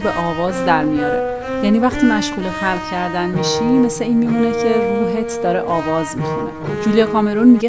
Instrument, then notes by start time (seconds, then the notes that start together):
double bass
0.00 D#4
0.49 C4
0.96 B3
1.42 C4
1.93 D4
2.39 D#4
3.34 D#3
4.30 A#3
5.70 D#4
6.18 D#3
6.67 G#3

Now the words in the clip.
به آواز در میاره. یعنی وقتی مشغول خلق کردن میشی مثل این میمونه که روحت داره آواز می‌خونه. جولیا کامرون میگه